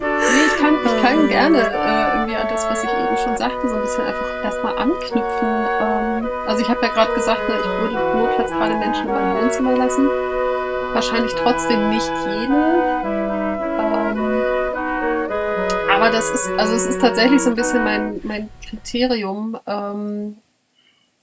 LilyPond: <<
  \new Staff \with { instrumentName = "flute" } { \time 4/4 \tempo 4 = 106 d''2~ d''8 e''8 fis''4 | e''4 fis''4 dis''2~ | dis''4 fis''2 dis''4~ | dis''2 fis''4 gis''4 |
fis''8 e''8 dis''2. | gis''2 fis''4 e''4~ | e''4 dis''4 b'8 cis''8 dis''4 | cis''2. b'4 | }
  \new Staff \with { instrumentName = "oboe" } { \time 4/4 a'4 b'4. cis''8 d''4 | cis''2 b'2~ | b'4 cis''2 b'4~ | b'1 |
cis''4 b'2.~ | b'1~ | b'8 ais'8 b'4 fis'4 b'4~ | b'2 ais'4 fis'4 | }
  \new Staff \with { instrumentName = "clarinet" } { \time 4/4 fis'2 g'4 a'4~ | a'4 fis'2.~ | fis'1~ | fis'4 gis'4 fis'4 e'8 dis'8 |
cis'8 fis'2.~ fis'8 | e'2 dis'4 e'8 dis'8 | e'4 fis'4 dis'4 gis'4~ | gis'4 fis'4. e'8 dis'4 | }
  \new Staff \with { instrumentName = "bassoon" } { \time 4/4 d'4 b4 g4 d4 | a4 ais4 b2~ | b4 ais2 b4~ | b8 ais8 gis8 fis8 e8 dis8 e8 gis8 |
ais4 b2 b,4 | e2 b4 g4 | cis'4 b4. ais8 gis8 fis8 | e4 fis2 b,4 | }
>>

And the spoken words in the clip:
Nee, ich kann, ich kann äh. gerne äh, irgendwie an das, was ich eben schon sagte, so ein bisschen einfach erstmal anknüpfen. Ähm, also ich habe ja gerade gesagt, ne, ich würde notfalls gerade Menschen in mein Wohnzimmer lassen. Wahrscheinlich trotzdem nicht jeden. Ähm, aber das ist, also es ist tatsächlich so ein bisschen mein, mein Kriterium, ähm,